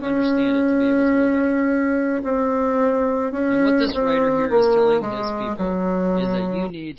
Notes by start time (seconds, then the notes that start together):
0.00 C#4
2.23 C4
3.31 C#4
3.93 C4
4.49 A#3
5.00 G#3
5.58 F#3